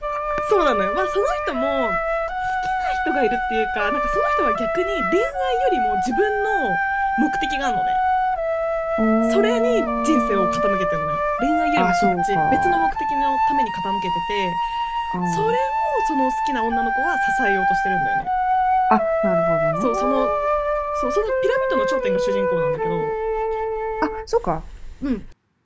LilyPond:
\new Staff \with { instrumentName = "flute" } { \time 4/4 \tempo 4 = 79 d''2 e''4 fis''4~ | fis''4 d''4 e''4 fis''4 | g''2 fis''4 e''4~ | e''4 d''2 f''4 |
g''4 a''4 ais''2 | a''2 g''2 | fis''4 e''4 d''2 | c''4 b'4 a'2 | }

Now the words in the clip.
そうなのよ。まあその人も好きな人がいるっていうかなんかその人は逆に恋愛よりも自分の目的があるのね。それに人生を傾けてるのよ。恋愛よりもあそっち別の目的のために傾けててそれをその好きな女の子は支えようとしてるんだよね。あ、なるほどね。そうそのそうそのピラミッドの頂点が主人公なんだけど。あ、そうか。うん